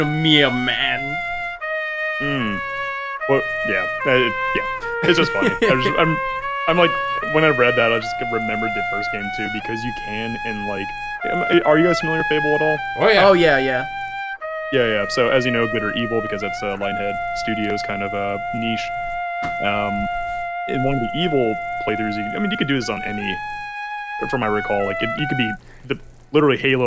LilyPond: \new Staff \with { instrumentName = "trumpet" } { \time 4/4 \tempo 4 = 75 fis''4 f''4 dis''4 cis''4 | dis''4 c''4 ais'4 c''4 | cis''4 dis''4 f''4. fis''8 | gis''2 f''8 e''8 gis''4 |
g''2 dis''2~ | dis''8 f''16 fis''16 f''2.~ | f''1~ | f''8 fis''8 gis''4. fis''8 e''8 fis''8 | }